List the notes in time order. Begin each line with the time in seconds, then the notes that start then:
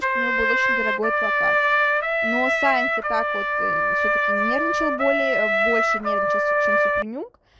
0.01 C5
1.02 D5
2.01 E5
3.02 D5
4.98 E5
6.04 D5